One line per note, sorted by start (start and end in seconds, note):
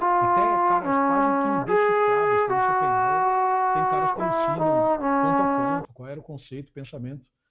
0.00 0.83 F4
0.83 1.66 C#4
1.67 2.49 G#4
2.49 4.16 F#4
4.18 4.58 E4
4.58 4.99 D#4
4.99 5.83 C#4